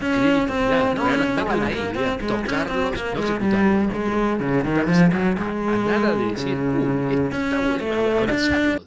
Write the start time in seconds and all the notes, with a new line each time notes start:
0.00 C#4
0.48 C4
0.96 C#4
1.47 G#3
1.73 A#3
1.94 C4
2.20 G#3
2.46 C#4
2.68 C4
2.95 A#3
3.17 G#3
3.40 G3
3.93 G#3
4.40 C#3
4.63 D#3
4.86 F3
5.12 F#3
5.37 G#3
6.36 C#3
7.31 C#4
7.79 A3
8.30 D4